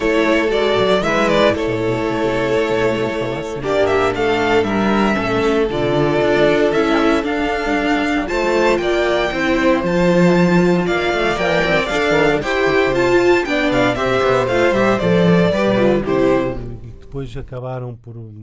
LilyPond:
<<
  \new Staff \with { instrumentName = "violin" } { \time 4/4 \tempo 4 = 116 cis''4 d''4 e''8 d''8 cis''4~ | cis''2. d''8 e''8 | f''4 e''2 d''4~ | d''4 e''4 f''2 |
a''4 g''2 a''4~ | a''4 f''4 g''4 f''4 | g''4 a''4 g''8 f''8 e''4 | f''8 e''8 d''2 c''4 | }
  \new Staff \with { instrumentName = "violin" } { \time 4/4 a'2 b'4 a'4~ | a'2. g'4 | a'4 ais'4 a'2~ | a'1 |
c''4 d''4 c''2~ | c''4 d''2. | c''2 d''4 c''4~ | c''2 b'4 g'4 | }
  \new Staff \with { instrumentName = "viola" } { \time 4/4 e'4 fis'4 e'2~ | e'2. d'4~ | d'2 cis'4 f'4~ | f'4 e'4 d'2 |
f'2 e'4 f'4~ | f'2 ais'4 a'4 | g'4 f'4 d'4 g'4 | f'8 g'8 a'4 g'8 f'8 e'4 | }
  \new Staff \with { instrumentName = "cello" } { \time 4/4 a4 gis8 fis8 gis4 a4~ | a2. ais4 | a4 g4 a4 d4 | d'4 cis'4 d'2 |
a4 ais4 c'4 f4~ | f4 ais8 a8 ais8 c'8 d'4 | e'4 f'4 b4 c'8 b8 | a8 g8 f4 g4 c4 | }
>>